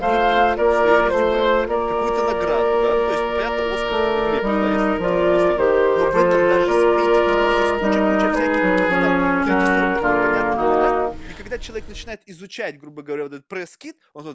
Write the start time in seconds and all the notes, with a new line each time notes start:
0.00 A3 F4 C5 F5
0.56 A#3 A#4 D5
1.09 A3 C5
1.67 A#3 A#4 D5
3.90 A3
4.41 G3 D#4 D#5
4.98 F3 F4 D5
5.56 D#3 G4 C5
6.12 F3 F4 A4
6.66 A#3 A#4 D5
7.26 G#3
7.80 G3 D#4 D#5
8.31 G#3 G#4 B4
8.62 F#3
8.87 F3 C#4 C#5
9.46 F#3 F#4 A#4
10.00 D3 A#3 F4
10.53 D#3 D#4 F#4